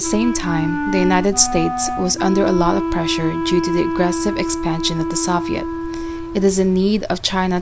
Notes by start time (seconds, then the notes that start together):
0.00 E4
0.40 D4
1.28 B3
2.13 E4